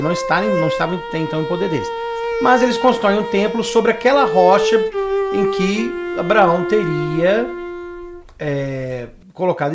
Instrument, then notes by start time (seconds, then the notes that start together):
violin
0.00 C5
0.82 A#4
4.12 A4
4.92 G4
5.75 F4